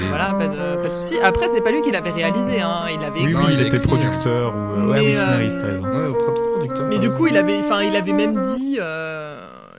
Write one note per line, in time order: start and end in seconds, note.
0.00 0.26 G#3
0.26 0.54 G3
0.56 1.11 F3
1.11 1.95 A#3
1.96 2.20 G#3
2.20 2.76 G3
2.78 3.31 G#3
3.31 3.86 C#4
3.86 4.41 D#4
4.43 4.99 G#3
5.00 5.82 C#4
5.82 6.09 C4
6.11 6.66 A#3
6.66 7.21 C4
7.21 7.77 D4
7.78 8.06 D#4
8.06 8.33 D4
8.33 8.58 C4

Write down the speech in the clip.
voilà, pas de, pas de souci. Après, c'est pas lui qui l'avait réalisé, hein, il avait Oui, Non, oui, il était écrit, producteur ou euh, ouais, Mais, oui, scénariste, euh. Ouais, producteur. Mais du raison. coup, il avait, enfin, il avait même dit, euh,